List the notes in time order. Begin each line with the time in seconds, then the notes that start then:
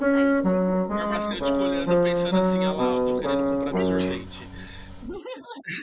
0.00 C#4
0.43 F#3
0.88 G#3
1.39 C#3
1.86 F3
2.30 F#3
2.76 B2
3.23 C#3
3.71 F#2